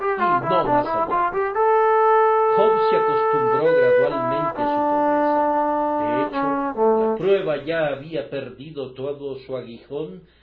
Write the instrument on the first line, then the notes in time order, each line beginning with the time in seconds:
trombone
0.00 G4
0.19 F4
0.42 E4
0.66 D4
0.85 E4
1.10 F4
1.32 G4
1.54 A4
3.64 B4
4.10 E4
4.55 D4
6.31 C#4
6.75 A3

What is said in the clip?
y no más allá. Job se acostumbró gradualmente a su pobreza. De hecho, la prueba ya había perdido todo su aguijón